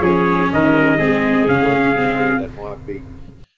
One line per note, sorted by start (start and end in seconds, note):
0.00 0.48 F3
0.00 0.98 C#4
0.00 0.51 G#4
0.00 0.50 C#5
0.52 0.98 D#3
0.52 0.98 A#4
0.52 1.47 D#5
0.98 1.47 G#3
0.98 1.46 C4
0.98 2.43 G#4
1.47 2.44 C#3
1.47 1.95 C#4
1.47 2.44 F5
1.95 2.44 C4